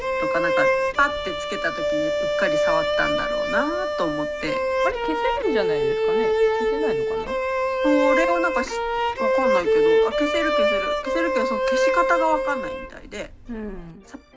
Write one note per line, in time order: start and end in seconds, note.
0.00 0.94 C5
0.94 4.46 D5
4.46 4.93 C5
4.93 5.40 A#4
5.42 7.26 A4
7.26 8.66 C5
8.68 9.15 A#4
9.16 9.63 C5
9.64 10.11 A4
10.11 11.03 D5
11.03 12.91 C5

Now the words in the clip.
とかなんかパッてつけた時にうっかり触ったんだろうなと思って。あれ消せるんじゃないですかね？消せないのかな？それをなんかしわかんないけどあ消せる消せる。消せるけどその消し方がわかんないみたいで。うん。